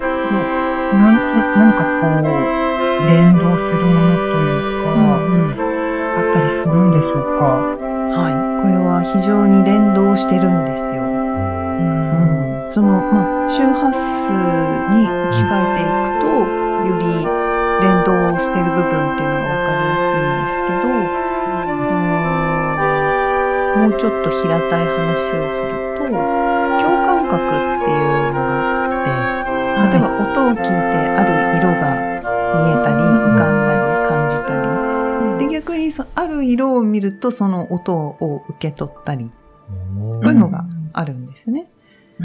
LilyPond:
<<
  \new Staff \with { instrumentName = "flute" } { \time 4/4 \tempo 4 = 54 c''4 g''4 e''4 d''4~ | d''4 c''4 d''4 e''4~ | e''2.~ e''8 g''8~ | g''4. a''2 g''8~ |
g''4. a''2~ a''8~ | a''8 g''4 e''2 f''8 | g''8 gis''4 g''2 f''8~ | f''4 d''2 c''4 | }
  \new Staff \with { instrumentName = "oboe" } { \time 4/4 g'2 c''4 b'4~ | b'4 a'4 g'2~ | g'1~ | g'8 c''2. d''8~ |
d''8 c''2. d''8~ | d''4. c''2 ais'8~ | ais'8 c''8 cis''8 ais'8 cis''8 c''8 ais'8 a'8~ | a'4 f'2. | }
  \new Staff \with { instrumentName = "clarinet" } { \time 4/4 e'4 d'4 e'8 f'8 g'4~ | g'4 e'8 f'8 e'8 d'8 c'4~ | c'2.~ c'8 d'8~ | d'8 e'4 f'2~ f'8~ |
f'8 e'4 f'2~ f'8~ | f'8 g'2. f'8~ | f'2~ f'8 e'4 c'8~ | c'4 ais2 c'4 | }
  \new Staff \with { instrumentName = "bassoon" } { \time 4/4 c'4 b4 c'4 g4~ | g4 a4 b4 c'4~ | c'2.~ c'8 b8~ | b8 c'4 f8 g8 a4 ais8~ |
ais8 c'4 f4 f'8 e'8 d'8 | c'8 b4 c'2 cis'8~ | cis'8 c'8 ais8 c'4 c4 f8~ | f4 ais,4 ais4 a4 | }
>>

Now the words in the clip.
こう、なんと、何かこう、連動するものというか、うんうんあったりするんでしょうか？はい。これは非常に連動してるんですよ。うんうんうん。その、まあ、周波数に置き換えていくと、より連動してる部分っていうのがわかりやすいんですけど、うーんもうちょっと平たい話をすると、共感覚っていうのがあって、例えば音を聞いてある色が見えたり、うん浮かんだり、感じたり。はい、で、逆にそある色を見るとその音を受け取ったり、うんそういうのがあるんですね。